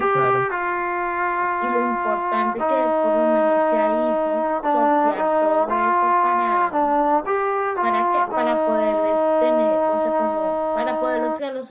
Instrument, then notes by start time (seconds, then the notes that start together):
trombone
0.00 G4
0.51 F4
2.59 D#4
4.63 D4
5.16 D#4
5.69 F4
6.71 D4
7.25 G4
7.76 F4
8.31 D#4